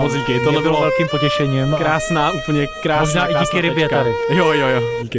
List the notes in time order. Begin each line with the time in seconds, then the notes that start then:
0.00 A#4
0.73 C5
1.07 D5
1.43 D#5
2.90 D5
3.60 A#4